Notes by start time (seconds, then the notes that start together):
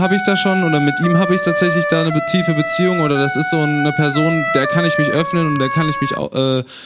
0.00 F#5
1.03 D5
2.08 E5
3.13 F#5
4.14 E5
4.63 D5
5.16 C#5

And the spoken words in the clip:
habe ich da schon oder mit ihm habe ich tatsächlich da eine tiefe Beziehung oder das ist so eine Person, der kann ich mich öffnen und der kann ich mich, äh,